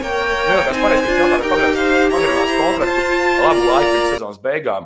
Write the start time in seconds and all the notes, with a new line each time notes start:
0.00 A#3 A#4 C#5 G5
0.69 C4 D#4 C5 G#5
1.06 D4 F4
1.37 D#4 G4 A#4 G5
1.75 C5 F5
2.09 E4 C#5 A#5
2.47 C5
2.80 F4 A5
3.49 A#3 D5 A#5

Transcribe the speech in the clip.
Nelikās pareizi, ka viņš jautā, vai pagarinās, pagarinās kontraktu labu laiku pirms sezonas beigām.